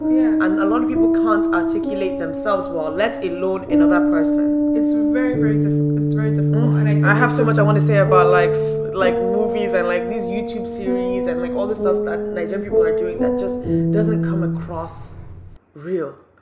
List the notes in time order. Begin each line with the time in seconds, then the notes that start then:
0.00 D#4
0.94 E4
1.83 C#4
3.69 D4
5.33 D3
8.05 A3
9.01 A#3
10.85 B3
11.77 G#3
12.70 A3
13.18 B3
13.64 E3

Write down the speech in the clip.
Yeah. And a lot of people can't articulate themselves well, let alone another person. it's very very difficult it's very difficult mm. and i think I have so just- much I want to say about like f- like movies and like these YouTube series and like all the stuff that Nigerian people are doing that just doesn't come across real.